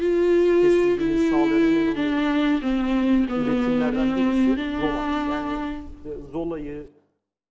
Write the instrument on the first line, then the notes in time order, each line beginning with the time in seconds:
viola
0.00 F4
0.98 E4
1.95 D4
2.61 C4
3.28 B3
3.93 C4
4.56 D4